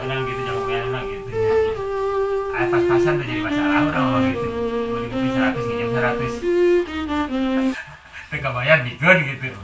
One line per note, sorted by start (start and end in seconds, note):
0.01 1.31 G4
1.32 1.75 A4
1.75 2.57 G4
2.57 3.23 F4
3.26 3.48 D#4
3.48 3.91 D4
3.93 4.33 C4
4.33 5.09 A#3
5.11 5.54 C4
5.54 6.41 A#3
6.42 6.85 F4
6.87 7.07 D#4
7.07 7.28 D4
7.28 7.72 C4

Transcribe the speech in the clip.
menang gitu jangan punya anak gitu iya iya ah pas-pasan tuh jadi masalah orang ngomong gitu beli mobil 100 minjem 100 teka bayar bikin gitu